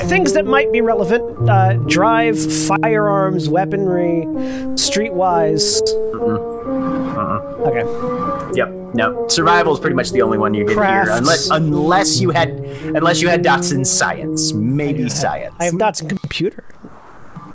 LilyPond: \new Staff \with { instrumentName = "tuba" } { \time 4/4 \tempo 4 = 131 f8 g8 a4 ais4 ais,4 | dis1~ | dis8 dis'4 c'4 cis'4 gis8~ | gis8 a4 ais4 c'4 cis'8~ |
cis'8 ais4 b8 cis'8 fis4 b8 | ais8 gis8 fis8 f8 g4 gis8 fis8 | f8 cis8 fis8 f8 dis8 b,8 cis4 | dis4 f4 fis4 dis4 | }